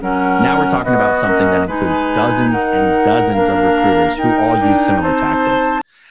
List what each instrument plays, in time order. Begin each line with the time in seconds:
0.00 bassoon F#3, clarinet C#4, oboe A#4, flute F#5
0.82 bassoon B3, clarinet B3, oboe F#4, flute D#5
1.24 bassoon A#3, clarinet C#4
1.66 bassoon G#3, clarinet D#4, oboe B4, flute G#5
2.50 bassoon D#3, oboe A#4, flute F#5
3.32 bassoon A#3, clarinet D4, flute F5
4.16 bassoon D#4, clarinet D#4, flute G5
4.59 bassoon D4
5.01 bassoon C4, oboe C5, flute A5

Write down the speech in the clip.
Now we're talking about something that includes dozens and dozens of recruiters who all use similar tactics.